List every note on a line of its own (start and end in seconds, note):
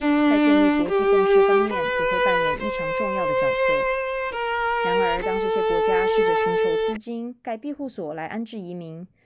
0.00 0.87 D4
0.88 1.70 G4
1.70 2.57 B4
2.59 4.32 C5
4.32 5.19 A#4
5.21 6.95 A4